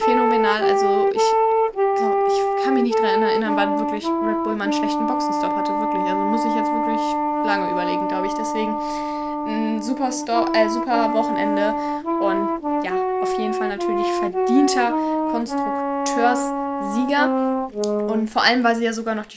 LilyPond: \new Staff \with { instrumentName = "saxophone" } { \time 4/4 \tempo 4 = 105 a'4 g'4 a'4 g'4~ | g'4 a'4 d'4 e'4 | d'1~ | d'1~ |
d'2 e'4 d'4~ | d'4 e'4 d'8 fis'4. | f'4 fis'4 dis'4 cis'4~ | cis'2 c'4 gis4 | }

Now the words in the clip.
phänomenal. Also ich glaube, ich kann mich nicht daran erinnern, wann wirklich Red Bull mal einen schlechten Boxenstopp hatte. Wirklich. Also muss ich jetzt wirklich lange überlegen, glaube ich. Deswegen ein super, Sto äh, super Wochenende und ja, auf jeden Fall natürlich verdienter Konstrukteurssieger. Und vor allem, weil sie ja sogar noch die